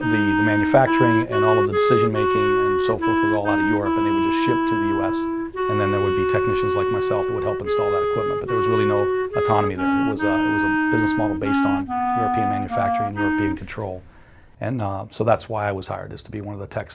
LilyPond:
\new Staff \with { instrumentName = "clarinet" } { \time 4/4 \tempo 4 = 142 dis'2 e'4 fis'4 | gis'4 fis'2 e'4 | dis'4 e'2.~ | e'4 fis'2.~ |
fis'2 gis'2 | fis'2 gis'4 cis'4 | dis'2. cis'4 | b2 ais4 dis'4 | }